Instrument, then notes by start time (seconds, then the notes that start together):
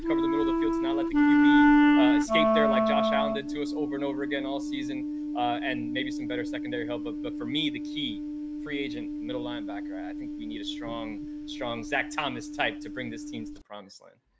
clarinet
0.00 E4
1.12 D4
2.26 A3
3.39 D4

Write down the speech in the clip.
cover the middle of the field to not let the QB uh, escape there like Josh Allen did to us over and over again all season, uh, and maybe some better secondary help. But but for me, the key free agent middle linebacker. I think we need a strong, strong Zach Thomas type to bring this team to the promised land.